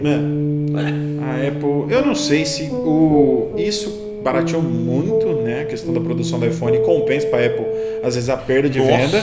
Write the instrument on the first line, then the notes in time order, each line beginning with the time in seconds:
tuba
0.00 D3
1.96 D4
2.33 C#4
2.69 B3
3.11 A3
3.51 G#3
4.30 E3
5.07 A3
5.83 E3
6.63 A3